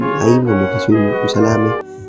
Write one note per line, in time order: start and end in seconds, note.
0.00 0.21 C#4
0.00 0.23 F4
0.00 0.43 G#4
0.00 0.43 C#5
0.23 0.44 C4
0.23 0.45 D#4
0.44 0.90 A#3
0.44 0.91 C#4
0.44 0.92 C#5
0.44 0.90 F#5
0.90 1.36 G#3
0.90 1.12 G#4
0.90 1.37 B4
0.90 1.36 D#5
1.12 1.33 F#4
1.33 1.81 A#3
1.33 1.79 F4
1.33 1.58 A#4
1.40 1.81 D5
1.58 1.81 G#4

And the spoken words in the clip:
ahí como que soy un salame